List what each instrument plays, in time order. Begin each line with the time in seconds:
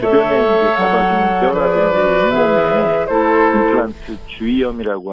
0.00 bassoon A3, clarinet A4, oboe C#5, flute E5
0.75 bassoon F#3, flute F#5
1.51 bassoon F3, clarinet G#4, oboe B4, flute D5
1.92 clarinet F#4
2.30 bassoon E3, clarinet G#4, flute E5
3.06 bassoon A3, clarinet E4, oboe A4, flute C5